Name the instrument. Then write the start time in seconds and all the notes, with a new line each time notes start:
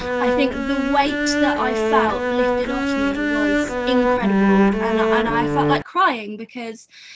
cello
0.00 B3
0.53 C#4
1.08 D4
1.57 A3
2.11 B3
2.67 C#4
3.15 D4
3.68 B3
4.21 G3
4.72 A3
5.28 D3